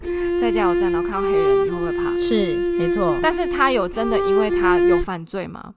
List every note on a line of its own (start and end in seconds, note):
0.04 1.12 F4
1.12 1.68 G4
1.68 3.92 F4
3.95 4.48 G4
4.48 5.04 F4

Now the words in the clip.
在加油站，然后看到黑人，你会不会怕？是，没错。但是他有真的因为他有犯罪吗？